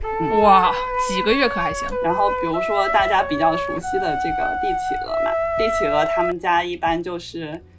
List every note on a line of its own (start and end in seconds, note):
0.02 0.63 A4
0.63 1.26 B4
1.26 1.89 C#5
1.90 2.53 B4
2.53 3.16 E5
3.16 3.80 C#5
3.80 5.06 F#5
5.06 6.32 E5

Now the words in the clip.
哇，几个月可还行？然后比如说大家比较熟悉的这个帝企鹅嘛，帝企鹅他们家一般就是